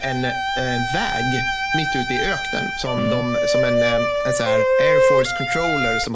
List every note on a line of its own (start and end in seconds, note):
0.00 2.84 G5
2.85 4.45 D5
4.45 5.24 C5
5.24 6.06 F5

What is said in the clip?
en eh, väg mitt ute i öknen som, de, som en, eh, en så här Air Force controller som